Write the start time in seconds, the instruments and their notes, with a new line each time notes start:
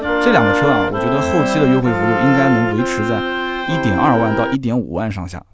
0.00 bassoon A#3, clarinet D4 D5, oboe F4
0.91 bassoon A3, clarinet C4 C5, oboe E4
1.36 bassoon G3
1.83 bassoon F3, clarinet F4 F5, oboe A4
2.76 bassoon C4, oboe C5, clarinet G5
3.66 bassoon C3, clarinet E4
4.12 oboe A#4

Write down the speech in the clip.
这两个车啊，我觉得后期的优惠幅度应该能维持在一点二万到一点五万上下。